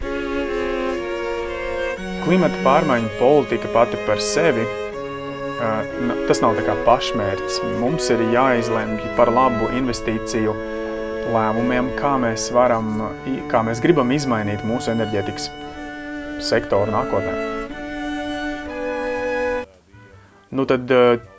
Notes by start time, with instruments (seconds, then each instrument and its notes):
0.01 cello C#4, viola F4, violin G#4 C#5
0.47 cello C4
0.97 cello A#3, violin A#4
1.47 violin C5
1.96 cello F#3, viola A#4, violin C#5 F#5
2.94 cello G#3, viola G#4, violin D#5
3.93 violin C5
4.92 cello C#3, violin C#5
5.90 cello C#4, viola E4, violin G#4
6.39 cello B3
6.86 cello A#3, viola F#4, violin C#5
7.86 cello B3, violin B4 D#5
8.36 cello A3
8.86 cello G#3, viola E4, violin E5
9.82 cello A3, violin A4 C#5
12.78 cello D3, viola D4, violin F#5
15.74 cello D4
16.70 viola A3, cello C#4, violin E5
17.67 viola D4, cello D4, violin F#5
18.66 cello B3, violin B4 G#5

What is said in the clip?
Klimata pārmaiņu politika pati par sevi uh, tas nav tā kā pašmērķis. Mums ir jāizlemj par labu investīciju lēmumiem, kā mēs varam, kā mēs gribam izmainīt mūsu enerģētikas sektoru nākotnē. Nu tad,